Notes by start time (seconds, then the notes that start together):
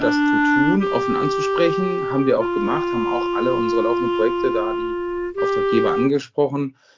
0.00 D4
0.78 G4
2.38 F4
5.34 G4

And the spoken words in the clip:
das zu tun, offen anzusprechen. Haben wir auch gemacht, haben auch alle unsere laufenden Projekte da die Auftraggeber angesprochen,